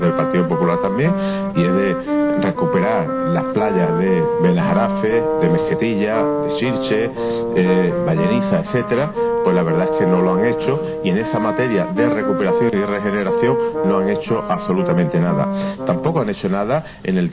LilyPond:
\new Staff \with { instrumentName = "bassoon" } { \time 4/4 \tempo 4 = 118 c'4 b4 g4 c'4 | d'4 b4 c'4 a4 | ais4 g4 dis2 | d4 c4 ais,4 dis8 f8 |
g4 gis4 ais4 dis4~ | dis2 dis'4. d'8 | c'8 ais8 gis4 ais4 dis4 | gis4 f4 g4 c4 | }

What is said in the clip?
del Partido Popular también, y es de recuperar las playas de Benajarafe, de Mezquetilla, de Sirche, eh, Valleniza, etcétera, pues la verdad es que no lo han hecho y en esa materia de recuperación y regeneración no han hecho absolutamente nada. Tampoco han hecho nada en el